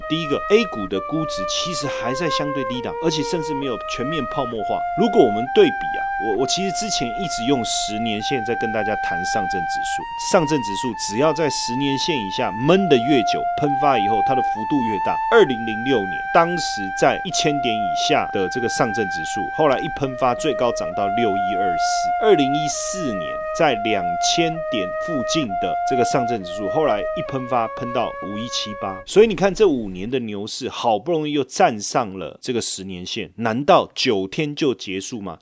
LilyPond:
\new Staff \with { instrumentName = "flute" } { \time 4/4 \tempo 4 = 66 dis''4 d''4 c''4 ais'4 | dis''4 f''4 g''4 f''4~ | f''4 g''2 ais''4 | a''2 f''4 g''4 |
a''4 g''2 f''4 | g''2 dis''4 f''4~ | f''4 dis''4 f''4 dis''4 | f''4 dis''4 cis''2 | }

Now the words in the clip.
第一个，A 股的估值其实还在相对低档，而且甚至没有全面泡沫化。如果我们对比啊，我我其实之前一直用十年线在跟大家谈上证指数。上证指数只要在十年线以下闷的越久，喷发以后它的幅度越大。二零零六年当时在一千点以下的这个上证指数，后来一喷发最高涨到六一二四。二零一四年在两千点附近的这个上证指数，后来一喷发喷到五一七八。所以你看这五年的牛市，好不容易又站上了这个十年线，难道九天就结束吗？